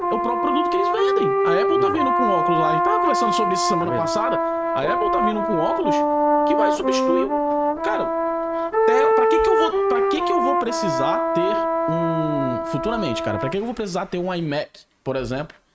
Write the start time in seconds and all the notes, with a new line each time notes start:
0.00 F4
0.96 G4
1.96 F4
3.86 E4
4.85 F4
5.33 E4
5.82 D4
6.79 C4
7.27 D4
7.76 E4
8.72 A4
9.71 G4
10.18 F4
10.66 E4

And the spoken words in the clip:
É o próprio produto que eles vendem. A Apple tá vindo com óculos lá. A gente tava conversando sobre isso semana É mesmo. A Apple tá vindo com óculos que vai substituir o. Cara, te... pra que que eu vou. Pra que que eu vou precisar ter um. Futuramente, cara, pra que eu vou precisar ter um iMac, por exemplo?